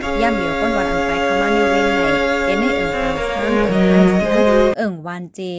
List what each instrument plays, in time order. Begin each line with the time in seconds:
0.00 cello C#4, viola G#4, violin C#5 F5
2.92 cello C4
3.15 cello A#3, viola A#4
3.42 cello G#3
3.68 cello F#3, violin D#5
4.19 cello G#3, viola G#4, violin C5
4.47 viola F#4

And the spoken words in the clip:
ย่ำเหลียวก้นวันอันไปเข้ามาในเว้งในเป็นในเอิ่งปางสร้างเอิ่งให้เสียงเอิ่งวันเจ